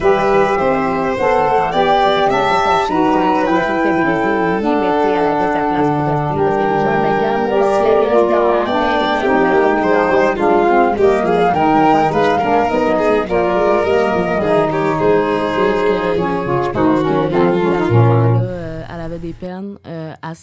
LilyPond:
<<
  \new Staff \with { instrumentName = "flute" } { \time 4/4 \tempo 4 = 104 e''2 fis''4 g''4 | a''4 ais''4 g''2 | fis''2. g''4~ | g''4 d''2 g''4~ |
g''2 f''4 dis''8 f''8 | g''4 f''4 dis''4 d''4 | dis''4. cis''8 c''2 | cis''4 c''8 ais'8 a'4 ais'4 | }
  \new Staff \with { instrumentName = "violin" } { \time 4/4 b'4 c''2 d''4 | e''4 b'2 a'4~ | a'2. ais'4~ | ais'2. d''4 |
g'4 c''4 f'4 g'8 gis'8 | ais'4 b'8 ais'4 gis'8 ais'4~ | ais'4 gis'8 g'8 gis'2~ | gis'4 fis'4 f'2 | }
  \new Staff \with { instrumentName = "saxophone" } { \time 4/4 g'2 a'4 g'4~ | g'4 fis'4 e'2 | d'1~ | d'4 g'4 f'4 d'4 |
dis'2 d'8 c'8 ais4 | dis'4. d'8 dis'4 f'4 | ais4 dis'2. | cis'8 f'8 dis'8 cis'8 c'8 cis'16 dis'16 cis'4 | }
  \new Staff \with { instrumentName = "tuba" } { \time 4/4 g4 c'4 b8 a8 b4 | cis'4 dis'4 e'4 cis'4 | d'2 d4 g4~ | g4. a8 ais4 b4 |
c'8 ais8 gis8 g8 gis4 g8 f8 | dis4 gis8 ais8 b4 ais8 gis8 | g8 f8 dis4 gis4 fis4 | f8 cis8 dis4 f4 ais,4 | }
>>